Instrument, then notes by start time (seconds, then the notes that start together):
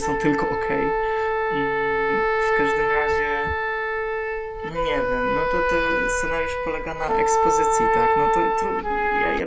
oboe
0.00 A4
4.74 B4
7.07 A4
8.83 G#4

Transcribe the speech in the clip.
są tylko ok. Mm, w każdym razie no nie wiem, no to, to scenariusz polega na ekspozycji, tak? No to tru... ja, ja